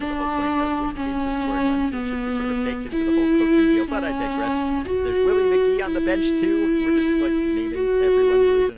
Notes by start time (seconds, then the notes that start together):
0.00 D4
0.95 C#4
1.92 B3
2.92 E4
3.88 C#4
4.85 F#4
5.85 E4
7.74 F#4